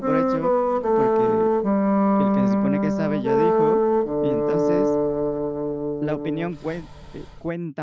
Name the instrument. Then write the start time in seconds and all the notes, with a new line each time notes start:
bassoon
0.00 C4
0.40 B3
0.82 A3
1.63 G3
3.23 A3
4.04 D3